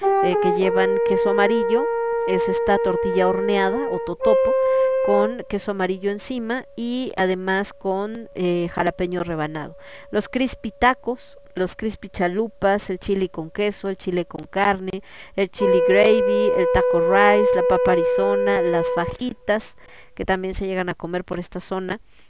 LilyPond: \new Staff \with { instrumentName = "horn" } { \time 4/4 \tempo 4 = 100 g'8 gis'8 ais'2.~ | ais'2. c''4~ | c''4 cis''2.~ | cis''1~ |
cis''1~ | cis''1~ | cis''2 b'2~ | b'1 | }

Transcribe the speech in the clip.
eh, que llevan queso amarillo, es esta tortilla horneada o totopo, con queso amarillo encima y además con eh, jalapeño rebanado. Los crispy tacos, los crispy chalupas, el chili con queso, el chile con carne, el chili gravy, el taco rice, la papa arizona, las fajitas, que también se llegan a comer por esta zona